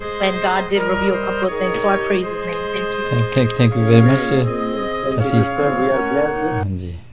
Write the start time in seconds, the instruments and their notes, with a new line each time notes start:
0.00 bassoon G#3, clarinet G#4, oboe C5, flute D#5
0.73 bassoon G3, oboe A#4, clarinet A#4
1.13 oboe C5
1.47 bassoon D#3, clarinet G#4, oboe C#5
1.84 clarinet G4
2.21 bassoon G#3, clarinet G#4, oboe C5
3.69 bassoon C#4, oboe C#5, flute F5
4.41 bassoon C4, oboe D#5, flute D#5
5.18 bassoon C#4, oboe C#5, flute F5
5.54 bassoon C4
5.90 bassoon A#3, clarinet C#4, flute F#5
6.31 clarinet D#4